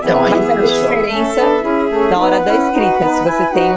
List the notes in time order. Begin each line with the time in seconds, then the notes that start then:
0.00 E3 B3 G#4 E5
1.07 A3 C#4 A4
1.35 B3 D4
1.62 C#4 E4 G#4
1.90 A3 C#4
2.15 B3 D#4 B4 F#5
2.44 C#4 E4
2.72 D#4 F#4
3.00 B3 D#4
3.25 E4 G#5
3.51 D#4 F#4 F#5